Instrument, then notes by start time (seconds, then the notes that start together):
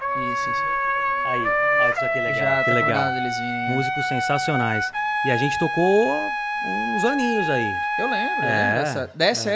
trumpet
0.00 C#5
1.44 D5
1.95 E5
2.95 F#5
4.93 G#5